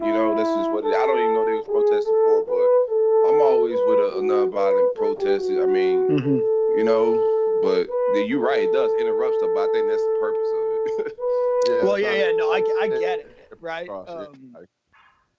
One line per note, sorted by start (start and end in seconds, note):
0.00 0.81 E4
0.82 1.64 A4
1.68 2.04 G#4
2.04 2.46 A4
2.47 2.88 B4
2.88 3.69 A4
3.69 4.11 B4
4.11 4.53 F#4
4.54 4.95 B4
4.96 5.16 A4
5.18 5.37 G4
5.37 6.20 F#4
6.22 7.87 A4
7.88 8.29 B4
8.30 11.17 A4
11.17 12.00 B4
12.01 13.25 A4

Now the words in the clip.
You know, that's just what it is. I don't even know they was protesting for, but I'm always with a, a nonviolent protest. I mean, mm-hmm. you know, But you're right, it does interrupt stuff. But I think that's the purpose of it. yeah. Well, yeah, yeah. No, I, I get it. Right. Um,